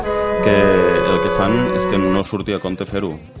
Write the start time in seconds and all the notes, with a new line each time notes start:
0.00 G#3 G#4 B4 D#5
0.36 F#3
0.74 F3 C#5
1.45 F#3 F#4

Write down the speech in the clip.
que el que fan és que no surti a compte fer-ho.